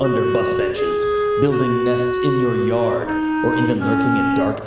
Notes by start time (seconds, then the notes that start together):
0.00 F#4
0.74 G#4
1.48 F#4
3.02 D#4
3.77 C#4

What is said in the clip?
under bus benches, building nests in your yard, or even lurking in dark